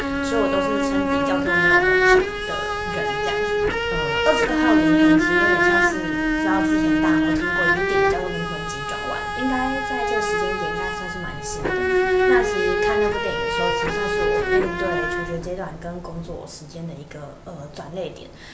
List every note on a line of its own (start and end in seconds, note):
0.00 1.46 C#4
1.46 1.81 F4
1.81 2.19 F#4
2.20 3.68 G#4
3.71 4.45 A#4
4.46 5.19 D#4
5.19 5.91 F4
5.91 7.39 D#4
7.39 7.76 F4
7.76 8.12 G4
8.12 11.64 G#4
11.68 12.41 F#4
12.41 13.12 G#4
13.12 13.86 A#4
13.89 14.42 G#4
14.42 14.61 F#4
14.63 15.37 F4